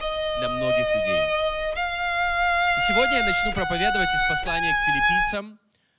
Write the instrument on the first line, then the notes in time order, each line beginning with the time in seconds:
violin
0.00 D#5
1.75 F5
3.55 F#5
4.46 G#5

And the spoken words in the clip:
для многих людей. И сегодня я начну проповедовать из послания к филиппийцам.